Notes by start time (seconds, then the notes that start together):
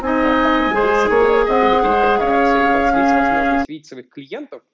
0.00 C4 D#4 D#5 G#5
0.71 G#3 G#4 C5
1.09 A#3 C#5
1.45 C4 D#5 F#5
1.82 G#3 C5
2.19 C#4 C#5 F5
2.92 C#4 G#4